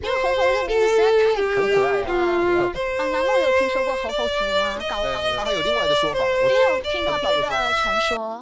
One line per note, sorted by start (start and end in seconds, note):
0.04 0.68 C5
0.68 1.35 A4
1.35 2.04 G4
2.07 2.73 F4
2.73 4.08 C5
4.08 4.77 D5
4.79 5.45 D#5
5.45 6.12 D5
6.12 6.81 C5
6.84 7.49 D5
7.49 8.17 E5